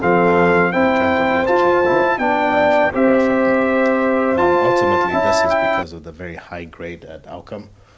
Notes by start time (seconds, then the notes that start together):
0.00 F3 C4 A4 F5
0.71 C4 E4 C5 G5
1.46 F4 A5
1.85 E4
2.18 B3 D4 D5 G5
2.92 C4 G4 C5 E5
4.37 F4 A5
5.09 C#4 E4 E5
5.50 G5